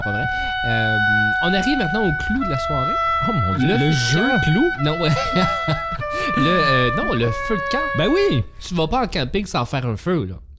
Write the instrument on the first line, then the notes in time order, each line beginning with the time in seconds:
oboe
0.00 F#5
2.40 E5
3.58 F#5
4.78 E5
6.00 D5
7.20 C#5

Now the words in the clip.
c'est pas vrai. Euh, on arrive maintenant au clou de la soirée? Oh mon dieu, Le jeu camp? clou? Non, ouais. le, euh, non, le feu de camp. Ben oui! Tu vas pas en camping sans faire un feu, là.